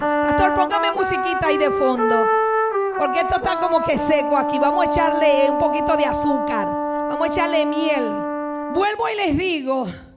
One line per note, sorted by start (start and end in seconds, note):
0.00 0.70 D4
0.70 0.95 E4
0.97 1.44 F#4
1.44 1.93 G4
1.98 2.71 A4
2.71 2.93 G4
2.93 3.42 F#4
3.44 3.93 E4
3.95 8.85 D4